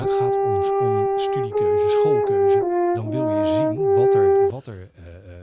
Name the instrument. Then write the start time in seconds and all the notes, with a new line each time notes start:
horn
0.01 G4
1.51 G#4
2.24 G4
2.61 F4
3.03 D#4
3.75 G4